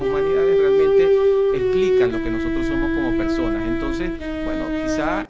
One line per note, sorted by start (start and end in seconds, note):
0.00 1.56 G4
1.56 2.09 F#4
2.11 4.19 E4
4.19 5.24 D#4